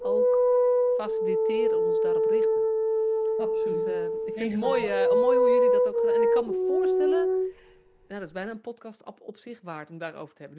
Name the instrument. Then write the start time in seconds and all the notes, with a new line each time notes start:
horn
0.00 B4
1.04 A4
4.61 A#4
4.88 B4
5.92 A#4
6.47 F#4